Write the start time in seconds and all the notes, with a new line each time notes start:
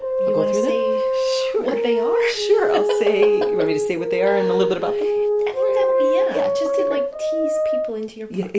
0.00 C5
1.60 A#4
2.34 G#4
3.96 A#4
4.76 G#4
5.53 C5
6.32 C#5
7.12 D#5